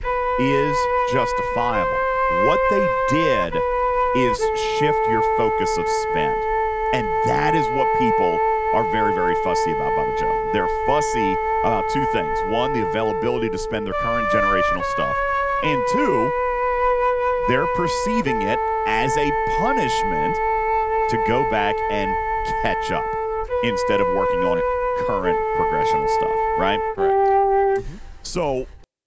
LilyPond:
\new Staff \with { instrumentName = "flute" } { \time 4/4 \tempo 4 = 69 b'2 c''2 | b'4 a'2.~ | a'1~ | a'1 |
d''4 cis''4 b'2~ | b'4 a'2.~ | a'2. b'4~ | b'4 a'2 g'4 | }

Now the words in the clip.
is justifiable. What they did is shift your focus of spend. And that is what people are very, very fussy about, Bubba Joe. They're fussy about two things one, the availability to spend their current generational stuff, and two, they're perceiving it as a punishment to go back and catch up instead of working on current progressional stuff, right? Correct. Mm-hmm. So